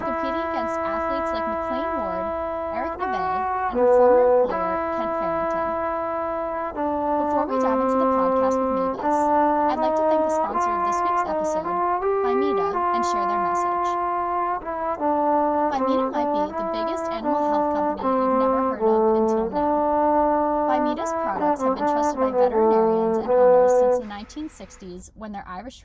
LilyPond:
\new Staff \with { instrumentName = "trombone" } { \time 4/4 \tempo 4 = 80 e'1 | fis'4 b4 e'2~ | e'4 d'4 c'2 | d'4 dis'4 f'4 dis'8 f'8 |
g'4 f'2~ f'8 e'8 | d'4 c'8 d'8 e'4 d'4 | c'4 a4 d'2 | e'8 d'16 c'16 d'8 c'16 b16 a4 b4 | }